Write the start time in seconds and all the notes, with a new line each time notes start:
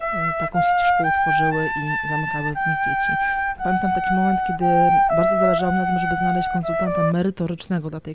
0.00 E5
0.53 F5
1.03 G5
1.51 A5
2.54 G5
3.57 F#5
4.60 G5
5.09 E5
5.58 F#5
6.62 E5
6.86 D5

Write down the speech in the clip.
taką sieć szkół tworzyły i zamykały w nich dzieci. Pamiętam taki moment, kiedy bardzo zależało mi na tym, żeby znaleźć konsultanta merytorycznego dla tej